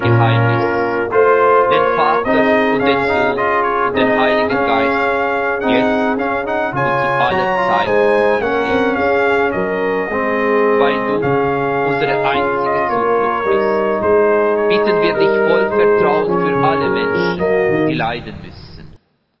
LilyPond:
<<
  \new Staff \with { instrumentName = "trumpet" } { \time 4/4 \tempo 4 = 107 ais'2 c''4 cis''4 | dis''4 f''4 dis''8 cis''8 dis''4 | f''2 fis''4 f''8 fis''8 | gis''4 ais''4 gis''4 fis''4 |
f''4 dis''2. | f''2~ f''8 dis''8 cis''4~ | cis''4 c''4 cis''8 c''8 ais'4 | c''4 cis''4 ais'4 dis''4 | }
  \new Staff \with { instrumentName = "horn" } { \time 4/4 f'2 c''4. ais'8 | gis'1~ | gis'1 | cis''2 c''4 ais'4 |
gis'4 ais'4 gis'2~ | gis'2. ais'4~ | ais'4 gis'2 ais'4 | gis'2. fis'4 | }
  \new Staff \with { instrumentName = "trombone" } { \time 4/4 cis'2 f'2 | dis'4 cis'8 dis'8 f'4 dis'4 | cis'2 dis'4 cis'8 dis'8 | f'4 fis'8 f'8 dis'4 cis'4~ |
cis'2 c'2 | cis'4. dis'8 f'2 | dis'1~ | dis'4 cis'2 ais4 | }
  \new Staff \with { instrumentName = "tuba" } { \time 4/4 ais,4 ais4 a4 ais4 | c'4 cis'2 c'4 | cis'2 c'4 cis'4 | cis4 fis4 gis4 ais8 c'8 |
cis'4 fis4 gis2 | cis2 cis'4 ais4 | g4 gis2 g4 | gis8 fis8 f8 cis8 fis8 f8 fis8 dis8 | }
>>